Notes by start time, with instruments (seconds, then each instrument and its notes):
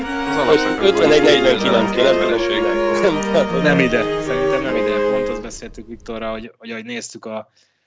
0.00 cello A#3, viola C#4, violin A#4 F#5
0.40 cello C4, viola D#4
0.78 cello C#4, viola F4, violin G#4 F5
1.55 cello G3, viola A#3, violin A#4 D#5
1.94 cello A3, viola F4, violin C5
2.34 cello A#3, violin A#4 C#5
2.72 cello G#3
3.09 cello G3, viola A#3, violin D#5
3.50 cello F3
3.87 cello D#3, viola D#4, violin G#4
4.25 violin G4 C#5
4.65 cello G#3, violin G#4 C5